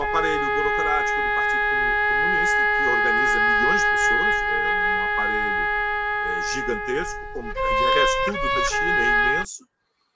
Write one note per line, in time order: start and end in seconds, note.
0.00 7.55 G#4
7.55 8.31 C5
8.33 8.70 C#5
8.70 9.45 G#4